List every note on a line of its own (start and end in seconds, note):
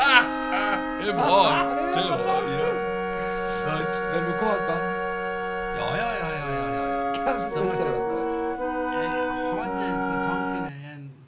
0.00 1.04 C4
0.00 1.07 D#4
0.00 1.07 D#5
0.00 1.07 G#5
1.04 2.12 C#4
1.04 2.12 G#4
1.04 8.58 C#5
1.04 2.12 F5
2.12 6.41 F#3
2.12 6.40 A#4
2.12 6.41 F#5
6.41 7.48 C#4
6.41 7.49 G#4
6.41 7.49 F5
7.49 8.55 A#3
7.49 8.03 F#4
7.49 10.69 F#5
8.05 8.58 E4
8.55 9.62 B3
8.55 9.65 D#4
8.55 9.63 B4
9.62 10.69 F#3
9.62 10.69 C#4
9.62 10.69 A#4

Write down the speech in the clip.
Det er bra. det er Det er bra. Ja. Ja. Med lokalt band. Ja, ja, ja, ja, ja, ja, ja. Hvem som spilte du? Jeg hadde på tankene en